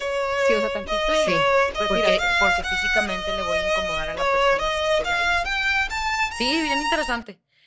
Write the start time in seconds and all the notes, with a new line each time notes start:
0.00 C#5
0.87 D#5
1.27 C#5
1.75 D#5
2.18 F5
2.63 F#5
3.07 D#5
4.17 C#5
4.58 D#5
5.04 F5
5.44 G5
5.90 A5
6.30 A#5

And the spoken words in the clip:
Sí, o sea, tantito y sí, retírate. Porque, físicamente le voy a incomodar a la persona si estoy ahí. Sí, bien interesante.